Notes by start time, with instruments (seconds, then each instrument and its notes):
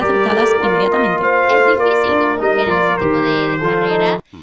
0.00 tuba G3, trombone G4, horn A#4, trumpet D5
0.30 tuba A3
0.61 tuba A#3, trombone F4
0.91 trumpet D#5
1.22 horn C5, trumpet F5
1.48 tuba A3
1.77 tuba A#3, horn A#4, trumpet D5
2.08 tuba D4
2.38 tuba G3, trombone D#4, trumpet D#5
2.66 tuba F3, trombone F4, trumpet D5
2.97 tuba D#3, trombone G4, trumpet C5
3.59 tuba F3, trombone F4, horn A4
3.89 trombone D#4